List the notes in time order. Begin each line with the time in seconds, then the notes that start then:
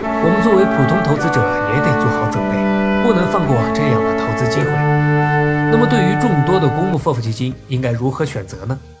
0.00 A3 C#4 A4 E5
0.57 G4
1.16 B3 D4 F#4 D5
1.75 A3
2.31 G3 B4 E5
3.46 A3 C#4 A4
4.63 D3 D4 F#5